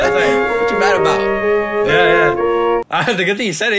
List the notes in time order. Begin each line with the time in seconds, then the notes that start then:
0.00 C#4 G#4 C#5 F5
0.22 C4
0.48 A#3 A#4
0.70 G#3
0.94 G3 D#5
1.40 G#3 G#4
1.87 A3 F4 C5 F5
2.35 A#3 A#4 C#5